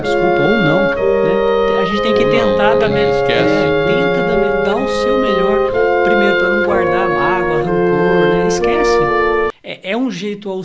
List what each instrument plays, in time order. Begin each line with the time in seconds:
0.00 tuba G#3, horn F4 C#5, oboe F5
0.52 horn C#4
0.95 tuba G3, horn A#4, oboe D#5
1.89 tuba G#3, horn G#4 C5
2.85 tuba C#3, horn C#5, oboe F5
3.36 tuba D#3
3.84 tuba F3
4.31 tuba G3
4.76 tuba G#3, horn C5, oboe D#5
5.23 horn G4
5.72 tuba A3, horn F4, oboe F5
6.67 tuba A#3, oboe C#5
7.18 horn A#4
7.62 tuba F3, horn A4, oboe C5
8.58 tuba A#3, horn A#4, oboe D5
9.06 horn A4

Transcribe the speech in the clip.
desculpa, ou não, né? A gente tem que ou tentar não, dar melhor. É, tenta dar, dar o seu melhor primeiro para não guardar mágoa, rancor, né? Esquece. É, é um jeito,